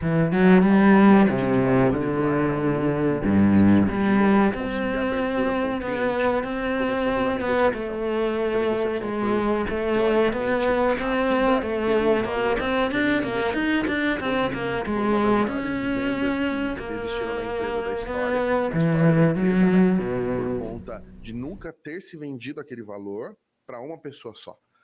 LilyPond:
\new Staff \with { instrumentName = "cello" } { \time 4/4 \tempo 4 = 93 e8 fis8 g4 c4 d4~ | d4 g,4 g4 c'4~ | c'4 b4 c'4. b8 | a2 gis4 a4 |
b4 c'4 a4 ais8 c'8 | d'8 ais8 dis'8 d'8 c'8 ais8 gis4 | cis'2 ais2 | b4 e4 fis4 b,4 | }